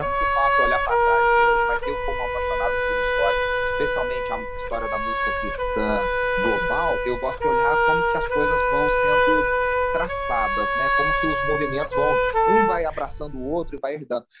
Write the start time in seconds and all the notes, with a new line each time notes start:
0.00 C#5
0.89 A#4
1.81 B4
4.71 C#5
5.58 B4
7.40 A#4
8.29 B4
10.08 C#5
11.91 B4
12.33 A4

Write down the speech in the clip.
é muito fácil olhar para trás hoje, mas eu, como apaixonado por história, especialmente a história da música cristã global, eu gosto de olhar como que as coisas vão sendo traçadas, né? Como que os movimentos vão, um vai abraçando o outro e vai herdando.